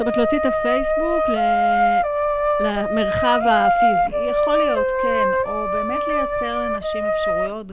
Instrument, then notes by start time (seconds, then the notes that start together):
flute
0.00 D#5
1.35 F5
2.03 D5
2.73 D#5
3.40 F5
4.11 D5
4.75 C5
5.43 D5
6.80 D#5